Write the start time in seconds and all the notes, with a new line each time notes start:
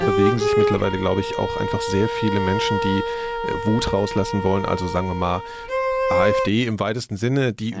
0.00 G4
0.38 G#4
0.81 A#4
5.68 C5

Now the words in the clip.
ja. bewegen sich mittlerweile, glaube ich, auch einfach sehr viele Menschen, die äh, Wut rauslassen wollen. Also sagen wir mal, AfD im weitesten Sinne, die ja.